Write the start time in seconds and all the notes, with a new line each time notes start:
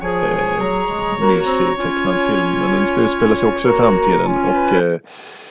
0.00 F3 G#4 C#5 G#5
0.58 F#3 A#5
0.88 G#3
1.18 A#3 F#4
1.44 C4
1.77 C#4 F4 G#5
3.63 A#3 F#4 A#5
4.21 C#4 F4 G#5
4.53 B4